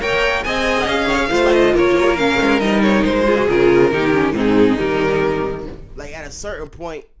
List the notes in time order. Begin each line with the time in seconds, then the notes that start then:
0.00 A#3 A#4 C#5 G5
0.43 C4 G#4 D#5 G#5
0.86 C#4 F5
1.06 C#5
1.30 A3 F4 C5
1.53 D#5
1.74 A#3 A#4 C#5
2.16 C#4 F5
2.40 G#3
2.60 G3 D#4 D#5
2.82 C#5
3.04 G#3 C5
3.25 F4 G#4
3.36 F#4
3.48 C#3 F4 A#4
3.91 D#3 D#4 G4
4.14 C#4
4.32 G#2 C4 D#4
4.38 G#4
4.78 D#3 G3 A#4